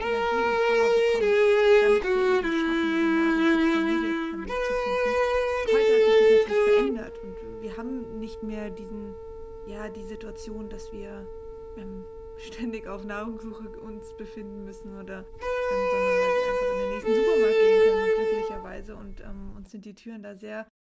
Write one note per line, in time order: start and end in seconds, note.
0.00 1.20 A#4
1.20 2.01 G#4
2.03 2.43 F#4
2.43 4.46 E4
4.47 5.65 B4
5.65 6.46 A4
6.48 6.89 G#4
6.89 15.40 A4
15.41 17.02 B4
17.02 18.64 A4